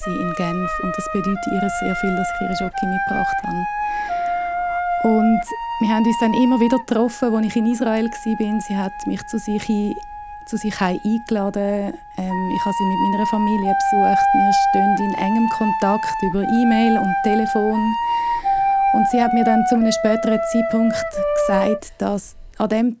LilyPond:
\new Staff \with { instrumentName = "flute" } { \time 4/4 \tempo 4 = 88 dis''2 f''2 | g''4 gis''4 f''2 | ais''2 gis''2~ | gis''1~ |
gis''2 ais''2 | g''2 a''2 | g''2 ais''4 g''4 | fis''4 e''2 d''4 | }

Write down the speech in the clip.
in Genf. Und das bedeutet ihr sehr viel, dass ich ihre Jockey mitgebracht habe. Und wir haben uns dann immer wieder getroffen, als ich in Israel war. Sie hat mich zu sich zu sich eingeladen. Ähm, ich habe sie mit meiner Familie besucht. Wir stehen in engem Kontakt über E-Mail und Telefon. Und sie hat mir dann zu einem späteren Zeitpunkt gesagt, dass an dem